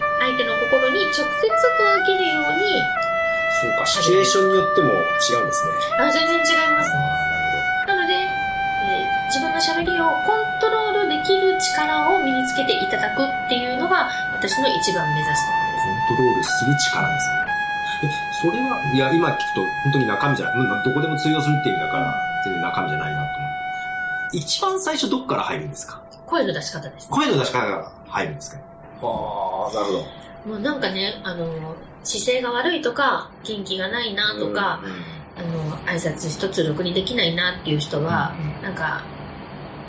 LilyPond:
\new Staff \with { instrumentName = "trumpet" } { \time 4/4 \tempo 4 = 61 d''4. e''8 fis''4 e''4 | d''2 e''4 fis''4 | g''2 fis''2~ | fis''2~ fis''8. a''4~ a''16~ |
a''8. fis''4 gis''2~ gis''16~ | gis''8. fis''2.~ fis''16~ | fis''8. e''2.~ e''16~ | e''1 | }